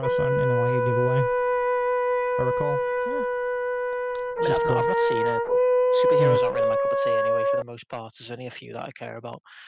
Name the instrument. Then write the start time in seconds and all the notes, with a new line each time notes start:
horn
0.01 B4
4.36 A#4
5.47 B4
6.53 C#5